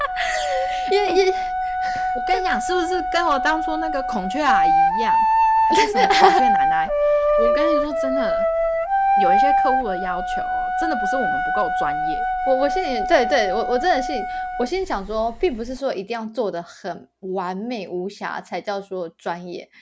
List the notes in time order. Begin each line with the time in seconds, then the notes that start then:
0.00 F#5
4.45 G5
4.89 A5
5.92 G5
6.87 D5
7.88 E5
8.85 G5
9.82 F#5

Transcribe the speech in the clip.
也也。”我跟你讲，是不是跟我当初那个孔雀阿姨一样，还是什么孔雀奶奶？我跟你说，真的有一些客户的要求哦，真的不是我们不够专业。我我心里对对，我我真的是，我心里想说，并不是说一定要做的很完美无瑕才叫做专业。